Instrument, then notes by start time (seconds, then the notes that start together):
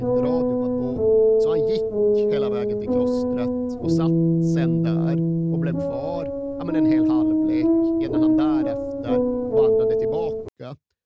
tuba
0.00 B3
0.96 A3
1.90 G#3
2.87 B3
3.82 E3
5.72 C#4
6.67 D#4
7.61 E4
8.12 D#4
8.59 C#4
9.08 B3
9.50 A3